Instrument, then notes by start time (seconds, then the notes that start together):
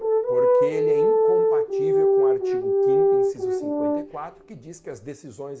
horn
0.00 A4
0.24 B4
0.71 A4
1.68 G4
2.39 F#4
2.61 G4
3.38 F#4
3.60 D4